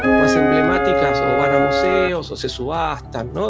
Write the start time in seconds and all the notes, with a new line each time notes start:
0.00 C4 G#4 D#5 G#5
0.36 F#5
0.71 C#4 C#5 F5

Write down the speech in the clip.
más emblemáticas o van a museos o se subastan, ¿no?